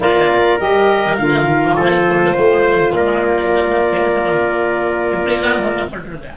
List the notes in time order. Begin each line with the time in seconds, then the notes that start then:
0.00 A#3 F4 A#4 D5
0.58 G3 G4 D#5
1.16 D3 F4 F5
1.46 D#3
1.76 F3 A4 C5
2.33 A3 C5
2.92 A#3 A#4 D5